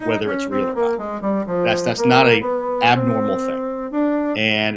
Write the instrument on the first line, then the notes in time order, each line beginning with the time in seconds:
bassoon
0.00 D#4
0.25 C#4
0.50 C4
0.75 A#3
0.98 G#3
1.21 G3
1.46 F3
1.97 A#3
2.40 B3
2.94 C4
3.91 D4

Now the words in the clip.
whether it's real or not. That's that's not a abnormal thing. And